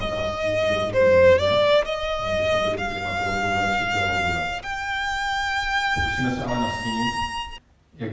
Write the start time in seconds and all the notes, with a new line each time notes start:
0.00 D#5
0.93 C5
1.38 D5
1.85 D#5
2.77 F5
4.62 G5
6.47 A#5